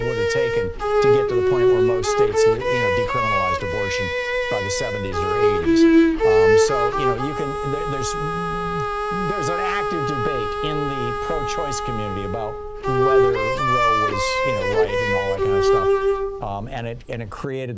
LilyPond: \new Staff \with { instrumentName = "viola" } { \time 4/4 \tempo 4 = 117 ais'4. gis'4 fis'4. | gis'8 a'8 b'4 cis''4 b'4~ | b'2 gis'4 e'4 | a'4 gis'8 g'8 gis'2~ |
gis'1~ | gis'1~ | gis'4 g'4 c''8 d''4 c''8~ | c''8 b'16 a'16 b'4 g'2 | }